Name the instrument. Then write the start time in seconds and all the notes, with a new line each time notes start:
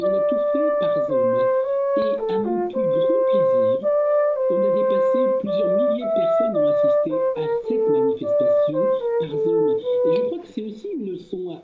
horn
0.00 D5
1.09 C5
1.63 C#5
2.18 A4
2.44 F4
2.73 C5
3.82 D5
4.35 C5
5.45 D5
6.00 E5
6.54 D5
7.09 C5
7.35 A#4
7.63 A4
8.22 D5
8.73 C5
9.00 A#4
9.29 A4
9.82 B4